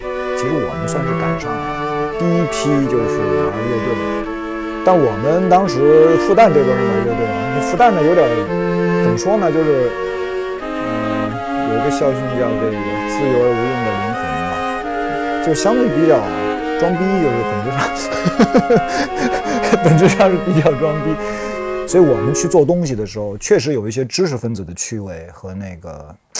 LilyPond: <<
  \new Staff \with { instrumentName = "flute" } { \time 4/4 \tempo 4 = 85 d''4 e''4 fis''4 e''4 | d''2 cis''2 | d''4 e''4 f''4 d''4 | c''4 cis''2 dis''4 |
f''4 dis''4 gis''4 fis''4~ | fis''4 f''4 dis''4 fis''4~ | fis''4 f''8 dis''8 f''4 fis''8 f''8~ | f''8 dis''2~ dis''8 cis''4 | }
  \new Staff \with { instrumentName = "viola" } { \time 4/4 b'4. cis''8 d''4 cis''4 | a'4 b'4 a'2 | f'4 ais'4 c''4 ais'4 | a'4 ais'2 gis'4~ |
gis'2 c''4 cis''4 | dis''4 ais'2 gis'8 ais'8 | c''4 cis''8 c''8 cis''2~ | cis''2 c''4 gis'4 | }
  \new Staff \with { instrumentName = "viola" } { \time 4/4 fis'4 g'4 a'4. g'8 | fis'4 e'2. | d'4 g'4 c'4 d'8 dis'8 | f'2 fis'4 dis'4 |
cis'4 c'4 dis'4 ais'4 | gis'2 fis'8 f'8 dis'4 | gis'2. fis'8 gis'8 | ais'4 gis'4. fis'8 f'4 | }
  \new Staff \with { instrumentName = "cello" } { \time 4/4 b4 e4 d4 a4 | d4 gis4 a2 | ais4 g4 a4 ais4 | f4 ais2 c'4 |
cis'4 gis2 ais4 | c'4 d'4 dis'8 cis'8 c'8 ais8 | gis4 cis'4. c'8 ais8 gis8 | g4 gis2 cis4 | }
>>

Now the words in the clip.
其实我们算是赶上了第一批就是玩乐队的。但我们当时复旦这波人玩乐队嘛，你复旦呢有点怎么说呢？就是嗯，有一个校训叫这个自由而无用的灵魂吧。就相对比较装逼，就是本质上，本质上是比较装逼，所以我们去做东西的时候，确实有一些知识分子的趣味和那个